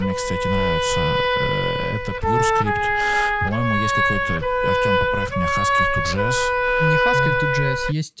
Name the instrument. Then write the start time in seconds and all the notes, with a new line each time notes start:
oboe
0.00 B4
2.22 A4
2.65 G#4
3.51 C#5
4.41 B4
5.30 C#5
6.16 B4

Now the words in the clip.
мне, кстати, нравится. Э, это Pure Script. По-моему, есть какой-то, Артем, поправь меня, Haskell 2.js. Не Haskell 2.js, есть,